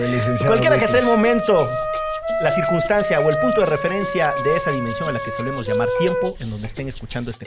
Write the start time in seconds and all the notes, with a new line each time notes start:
0.00 D#5
2.21 E5
2.92 D#5
3.60 C#5
5.65 B4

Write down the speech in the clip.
el licenciado. cualquiera que sea el momento, la circunstancia o el punto de referencia de esa dimensión a la que solemos llamar tiempo, en donde estén escuchando este